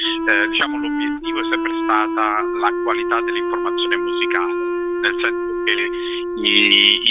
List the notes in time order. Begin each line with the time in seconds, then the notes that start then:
0.00 E4
0.60 D4
1.20 E4
2.35 F4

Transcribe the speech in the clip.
Eh, diciamo l'obiettivo è sempre stata la qualità dell'informazione musicale, nel senso che i,